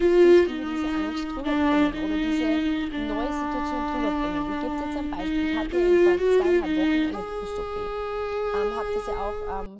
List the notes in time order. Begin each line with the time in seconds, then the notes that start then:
0.00 F4
0.46 D#4
1.43 D4
1.93 D#4
2.91 D4
5.18 D#4
5.72 F4
6.18 F#4
6.42 F4
6.62 D#4
7.12 G#4